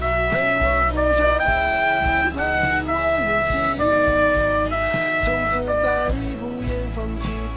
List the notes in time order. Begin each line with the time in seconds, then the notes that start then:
0.00 E5
0.96 D5
1.39 G5
2.37 F#5
2.87 E5
3.78 D5
4.70 E5
5.67 D5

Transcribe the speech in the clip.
陪我浮沉，陪我远行？从此再不言放弃，